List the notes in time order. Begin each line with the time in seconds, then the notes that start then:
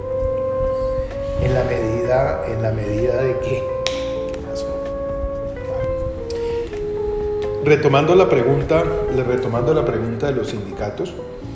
0.00 C5
1.09 C#5
2.81 C5
4.43 C#5
5.58 C5
6.17 A#4
6.67 G#4
7.83 A#4
8.66 G#4
9.24 G4
9.53 F4